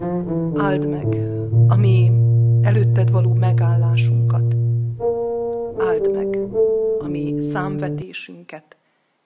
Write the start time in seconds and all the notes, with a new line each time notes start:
0.00 F3
0.26 E3
0.51 D3
1.02 A2
1.51 A#2
4.99 A#3
5.75 A3
5.99 G3
6.52 A3
7.00 D3